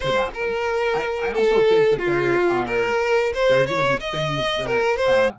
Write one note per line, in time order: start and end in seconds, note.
0.00 0.31 C5
0.33 1.33 A#4
1.33 1.98 A4
1.98 2.65 F4
2.66 3.33 A#4
3.34 3.66 C5
3.66 3.99 C#5
4.00 4.66 D#5
4.66 4.97 A#4
4.97 5.30 C5